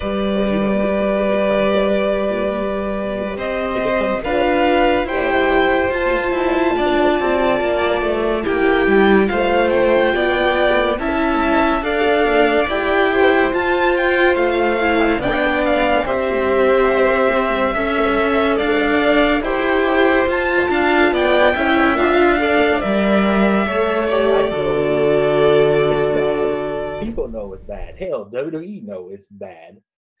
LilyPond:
<<
  \new Staff \with { instrumentName = "violin" } { \time 4/4 \tempo 4 = 71 d''1 | dis''4 f''4 g''4 a''4~ | a''2 g''4 f''8 g''8~ | g''4 a''4 f''4 g''4 |
a''8 g''8 f''4 g''8 f''8 e''4~ | e''2 f''4 g''4 | a''4 g''4 f''4 e''4~ | e''8 d''2.~ d''8 | }
  \new Staff \with { instrumentName = "violin" } { \time 4/4 b'1 | c''4 b'4 c''2 | d''2 g'4 c''4 | d''4 e''4 d''4. c''8~ |
c''2 d''4 c''4~ | c''4 e''4 d''4 c''4~ | c''8 f''8 d''8 e''4 d''4. | cis''4 a'2. | }
  \new Staff \with { instrumentName = "viola" } { \time 4/4 g'1~ | g'4 f'4 g'4 f'4~ | f'2 e'4 f'4~ | f'4 e'4 a'4 g'4 |
f'4. e'8 d'4 g'4~ | g'4 a'2 g'4 | f'4. e'8 f'8 a'8 ais'4 | a'8 g'8 fis'2. | }
  \new Staff \with { instrumentName = "cello" } { \time 4/4 g1 | c'4 d'4 e'4 f'8 e'8 | d'8 c'8 ais8 a8 ais8 g8 a4 | b4 cis'4 d'4 e'4 |
f'4 a4 b4 c'4~ | c'4 cis'4 d'4 e'4 | f'8 d'8 b8 cis'8 d'4 g4 | a4 d2. | }
>>